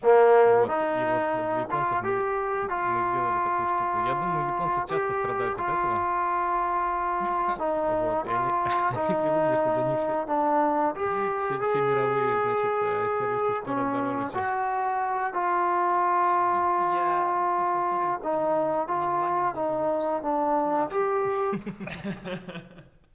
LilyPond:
\new Staff \with { instrumentName = "trombone" } { \time 4/4 \tempo 4 = 89 ais4 dis'4. f'8 g'4 | f'2.~ f'16 g'8.~ | g'16 f'2. dis'8.~ | dis'16 f'4 dis'2 d'8.~ |
d'16 g'4 gis'2~ gis'8.~ | gis'16 cis'4 fis'4. f'4~ f'16~ | f'2. dis'4 | f'4 dis'4 d'4 g'4 | }